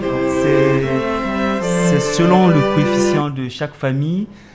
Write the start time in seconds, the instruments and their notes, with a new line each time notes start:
0.00 cello C3, viola E4, violin G4 C5
0.82 cello A3, viola C4, violin C5 E5
1.24 cello G3
1.60 cello F3, viola A4, violin D5
2.02 cello D3
2.39 cello G3, viola G4, violin B4
2.82 viola F4